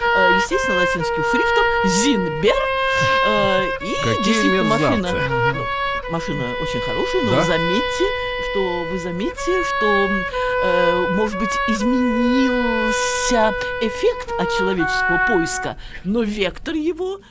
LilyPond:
\new Staff \with { instrumentName = "oboe" } { \time 4/4 \tempo 4 = 122 ais'4 c''4 ais'2~ | ais'4 c''2~ c''8. cis''16~ | cis''2~ cis''16 b'8 ais'8 cis''8.~ | cis''16 b'2.~ b'8.~ |
b'2. cis''4~ | cis''4 b'2 cis''4 | b'1~ | b'4 ais'4 fis'2 | }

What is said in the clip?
э, естественно, латинским шрифтом «Зинбер». э, И Какие действительно мерзавцы. машина... ну, Машина очень хорошая, но Да? заметьте, что вы заметьте, что, э, может быть, изменился эффект от человеческого поиска, но вектор его